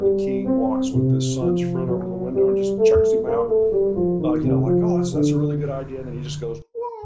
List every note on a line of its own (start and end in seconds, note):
0.00 0.45 G3
0.45 0.91 C4
0.94 1.40 C3
1.40 1.87 F3
1.87 2.34 F#3
2.34 2.78 G3
2.78 3.24 A3
3.27 3.48 A#3
3.48 3.71 A3
3.71 3.95 G3
3.96 4.19 F3
4.19 4.42 D#3
4.44 4.65 C3
4.65 5.12 F3
5.13 5.60 D3